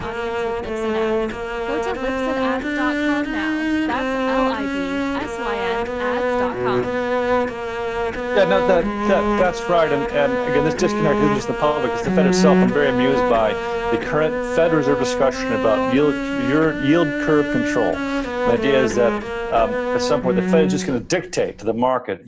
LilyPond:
\new Staff \with { instrumentName = "cello" } { \time 4/4 \tempo 4 = 92 ais4 a4 ais4 c'4 | d'4 dis'4 c'4 cis'4 | ais4 b4 b,8 b4 ais8~ | ais8 b4 gis4 ais4 b8~ |
b8 gis4 ais4 fis4 b8~ | b8 ais4 b2 c'8~ | c'8 cis'4 d'2 cis'8 | b8 a8 gis8 ais8 b4 fis4 | }